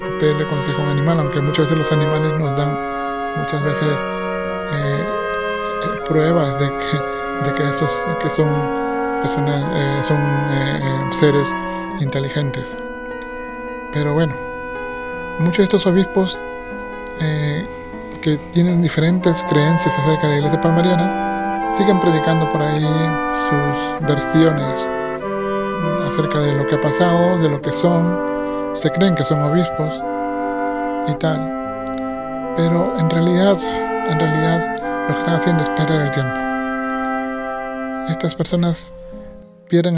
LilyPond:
<<
  \new Staff \with { instrumentName = "flute" } { \time 4/4 \tempo 4 = 50 cis''4 dis''4 f''4 dis''4~ | dis''4 f''2 fis''4 | gis''4 ais''4 fis''2~ | fis''1 |
a''4 g''2 fis''4 | e''4 d''4 c''4 d''4 | e''4 f''4 e''2 | f''2 e''2 | }
  \new Staff \with { instrumentName = "oboe" } { \time 4/4 ais'4 c''4 cis''2 | c''4 cis''2. | b'4 cis''4 b'2~ | b'1 |
c''4 b'4 c''4 d''4 | g'8 a'8 b'4 a'4 g'4~ | g'1 | a'4 g'2. | }
  \new Staff \with { instrumentName = "clarinet" } { \time 4/4 fis'2 gis'4 ais'4 | gis'2. cis'4 | dis'4 e'4 dis'2~ | dis'1~ |
dis'4 e'2 d'4 | e'8 fis'8 g'8 f'8 e'4 d'4 | c'4 d'4 c'2~ | c'4 d'4 c'2 | }
  \new Staff \with { instrumentName = "bassoon" } { \time 4/4 fis4 f8 dis8 cis4 fis4 | gis4 cis4 cis'8 b8 ais4 | gis4 fis4 b2~ | b1 |
fis4 g4 a4 b4 | c'4 g4 a4 b4 | c'4 b4 c'4 b4 | a4 b4 c'2 | }
>>